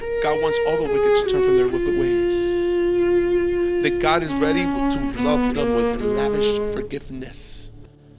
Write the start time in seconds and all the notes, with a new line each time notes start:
0.00 A#4
0.85 G#4
1.25 F#4
1.70 F4
4.26 C#4
5.15 B3
5.55 A#3
6.00 G#3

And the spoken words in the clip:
God wants all the wicked to turn from their wicked ways. That God is ready to love them with lavish forgiveness.